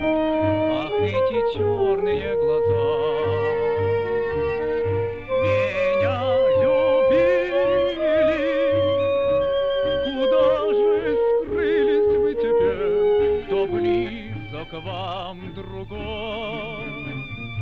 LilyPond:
\new Staff \with { instrumentName = "horn" } { \time 4/4 \tempo 4 = 136 dis'2 gis'8 c''8 ais'8 gis'8 | g'8 gis'8 ais'2.~ | ais'1 | c''4 cis''4 c''2~ |
c''4 cis''4 dis''4 cis''4~ | cis''2. c''4 | gis'4 ais'4 gis'2 | ais'4 gis'4. g'8 f'4 | }